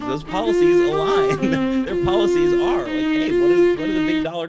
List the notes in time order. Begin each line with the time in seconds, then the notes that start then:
0.00 D4
0.27 D#4
0.44 F4
0.91 G4
1.38 C4
1.90 F4
2.85 D#4
3.29 F4
3.78 D#4